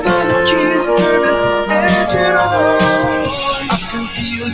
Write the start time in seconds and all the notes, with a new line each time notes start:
0.00 F3 F4 A4 C5
0.84 A#3 A#4 D5
1.24 G#3
1.65 G3 A#3 D#5
2.07 F3 G#4 D5
2.49 D#3 D#4 G4 C5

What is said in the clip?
find the key and turn this engine on. I can feel